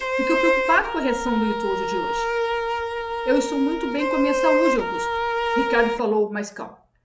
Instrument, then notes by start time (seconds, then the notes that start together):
violin
0.00 C5
0.83 A#4
3.98 C5
4.79 A#4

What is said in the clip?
Fiquei preocupado com a reação do YouTube de hoje. Eu estou muito bem com a minha saúde, Augusto. Ricardo falou mais calmo.